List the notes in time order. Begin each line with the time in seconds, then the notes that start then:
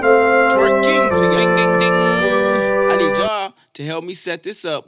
0.00 A3 C4 C5 F5
0.55 G3 E5
1.10 F3 A4 D5
2.18 G3 G4 B4